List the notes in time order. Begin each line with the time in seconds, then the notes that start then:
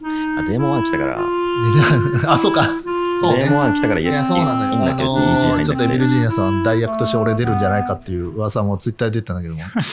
0.00 D#4
0.55 E4
1.14 F4
2.23 E4
2.83 F4
3.42 D4
4.01 C4
5.11 D4
5.69 C4
5.96 D4
6.26 E4
6.82 A3
7.41 B3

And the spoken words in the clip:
あデーモン1来たから。あ、そうか。そうね。デーモン1来たからいいや、そうなのよ。あいいんだけど、別にイージーのーちょっとエビルジニアさん、代役として俺出るんじゃないかっていう噂もツイッターで出てたんだけども、